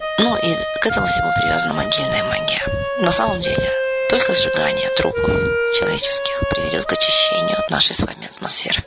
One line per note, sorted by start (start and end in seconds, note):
0.00 0.85 D#5
0.88 1.71 F5
1.71 2.57 D#5
2.60 3.42 C#5
3.42 5.12 C5
5.12 5.98 A#4
6.01 6.85 C#5
6.85 7.68 D#5